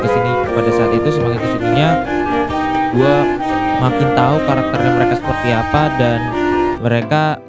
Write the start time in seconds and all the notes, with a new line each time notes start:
0.00 G#3 G#4 B4 F5
0.25 F#4
0.46 A#3 F4 A#4 D5
1.37 C4 D#4 D#5
1.59 D4 F4 F5
1.82 C4 D#4
2.04 D4 F4 G#5
2.28 A#3 D4
2.48 D#4 G5
2.91 F4 G#5
2.99 D4
3.38 D#4 G5
3.85 A#3 D4 F5
4.29 C4 D#4 D#5
4.74 D4 F4 F5
5.20 D#4 G5
6.11 G#5
6.31 D4 F4 A#5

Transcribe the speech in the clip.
ke sini pada saat itu semakin ke sininya gua makin tahu karakternya mereka seperti apa dan mereka